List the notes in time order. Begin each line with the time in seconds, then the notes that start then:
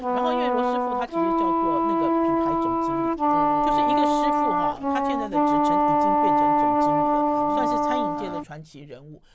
0.00 B3
1.08 E4
3.15 D4
4.77 C#4
5.28 D4